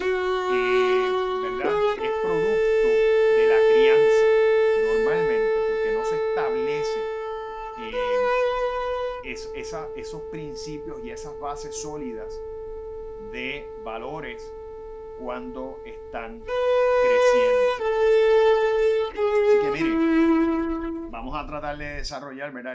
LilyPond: \new Staff \with { instrumentName = "violin" } { \time 4/4 \tempo 4 = 91 fis'2~ fis'8 gis'8 a'4~ | a'1~ | a'1 | b'2 a'2~ |
a'1~ | a'1~ | a'4 b'2 a'4~ | a'4 gis'4 e'2 | }